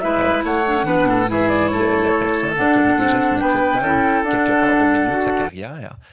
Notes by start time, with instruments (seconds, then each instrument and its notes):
0.00 bassoon G#3, clarinet E4, oboe B4, flute E5
0.43 bassoon A3, oboe C#5, flute F#5
0.67 clarinet D4
0.77 clarinet C#4
0.84 bassoon B3, clarinet D4, oboe B4
1.08 oboe A4
1.27 bassoon E3, clarinet E4, oboe G#4, flute E5
1.48 flute D5
1.67 oboe A4, flute C#5
1.73 bassoon A3
2.54 clarinet D4, bassoon D4, flute F#5
2.97 bassoon C4
3.39 bassoon B3, oboe B4, flute G5
3.79 bassoon C#4, clarinet E4, oboe A4
4.23 bassoon D4, clarinet D4, flute F#5
5.08 clarinet F#4